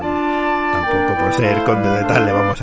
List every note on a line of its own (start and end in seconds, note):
0.00 0.86 D4
0.00 0.85 F4
0.00 1.41 D5
0.00 0.82 A5
0.82 1.14 A#3
0.82 1.13 D4
0.82 1.39 G5
1.13 1.42 B3
1.13 1.95 E4
1.41 1.71 A3
1.41 1.69 C5
1.41 2.54 F5
1.70 2.00 G3
1.70 1.98 B4
1.95 2.52 D4
2.01 2.28 A3
2.01 2.27 C5
2.27 2.54 B3
2.27 2.54 D5